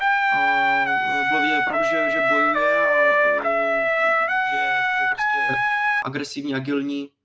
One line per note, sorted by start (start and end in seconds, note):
0.00 0.86 G5
0.86 1.71 F#5
1.72 2.54 E5
2.54 3.40 D5
3.43 4.28 E5
4.28 5.14 F#5
5.17 6.02 G#5